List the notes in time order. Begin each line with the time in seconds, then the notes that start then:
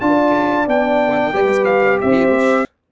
0.00 D4 F4 D5 A5
0.66 B3 D4 G5
1.33 G3 G4 B4
1.64 F5
2.00 C4 C5 E5